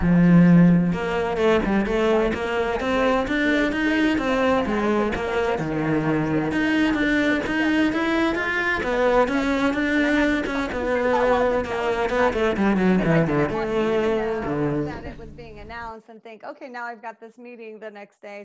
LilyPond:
\new Staff \with { instrumentName = "cello" } { \time 4/4 \tempo 4 = 129 f2 ais4 a8 g8 | a4 ais4 c'4 d'4 | dis'4 c'4 gis4 ais4 | dis2 dis'4 d'4 |
dis'4 e'4 f'4 b4 | cis'4 d'4. cis'8 b4~ | b4 ais4 b8 a8 g8 fis8 | e8 d8 a2 d4 | }